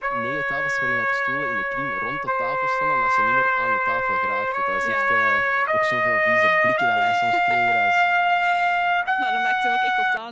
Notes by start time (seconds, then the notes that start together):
0.02 C#5
2.26 C5
4.53 C#5
5.67 D#5
6.77 F5
9.06 F#5